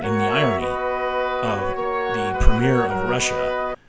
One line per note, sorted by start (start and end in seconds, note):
0.00 0.59 A#3
0.00 3.75 F#4
0.00 0.60 C#5
0.00 0.30 F#5
0.31 0.59 E5
0.59 1.74 B3
0.59 1.76 B4
0.59 1.44 D#5
1.44 2.02 C#5
1.75 2.32 A#3
1.75 2.33 C#5
2.03 3.19 F#5
2.32 2.60 G#3
2.32 2.62 B4
2.60 2.88 A#3
2.60 2.89 C#5
2.89 3.18 F#3
2.89 3.17 A#4
3.17 3.75 B3
3.17 3.74 B4
3.17 3.75 D#5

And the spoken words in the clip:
And the irony of the premier of Russia